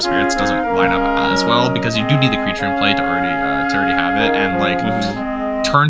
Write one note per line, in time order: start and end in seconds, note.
0.00 0.34 C#4
0.00 0.32 F4
0.00 0.62 G#4
0.00 1.28 F5
0.34 0.64 C4
0.34 0.67 D#4
0.62 0.96 A#3
0.62 1.93 C#4
0.62 1.90 A#4
0.98 1.28 G#3
1.28 1.92 F#3
1.28 2.57 D#5
1.93 2.56 G#3
1.93 2.56 C4
1.93 5.74 G#4
2.56 4.15 C#3
2.56 5.12 C#4
2.56 5.13 F5
4.17 4.49 D#3
4.51 4.82 F3
4.82 5.14 F#3
5.12 5.74 G#3
5.12 5.74 C4
5.12 5.74 D#5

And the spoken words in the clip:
spirits doesn't line up as well because you do need the creature in play to already uh, to already have it and like hmm turn